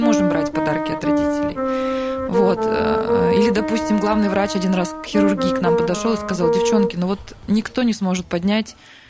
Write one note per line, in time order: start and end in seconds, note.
0.00 0.51 D4
0.52 1.02 D#4
1.02 1.53 D4
1.54 2.31 C4
2.31 2.55 A#3
2.55 3.05 A3
3.05 3.55 A#3
3.55 5.09 D#4
5.13 5.36 D4
5.36 5.62 C4
5.63 5.89 A#3
5.89 6.39 G#3
6.39 6.90 A#3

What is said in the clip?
можем брать подарки от родителей. Вот. Э, или, допустим, главный врач один раз к хирургии к нам подошел и сказал, девчонки, ну вот никто не сможет поднять